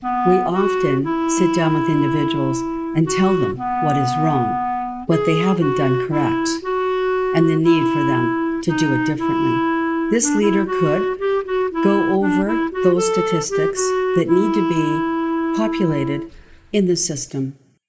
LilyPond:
\new Staff \with { instrumentName = "clarinet" } { \time 4/4 \tempo 4 = 118 b4 fis'4 e'2~ | e'2 fis'4 b4~ | b2 gis'4 fis'4 | e'4 fis'2 e'4~ |
e'4 dis'4 e'2 | d'8 e'8 fis'4 g'8 fis'8 e'4 | d'8 e'8 fis'8 a'4 g'8 fis'4 | e'1 | }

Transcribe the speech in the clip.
we often sit down with individuals and tell them what is wrong, what they haven't done correct, and the need for them to do it differently. This leader could go over those statistics that need to be populated in the system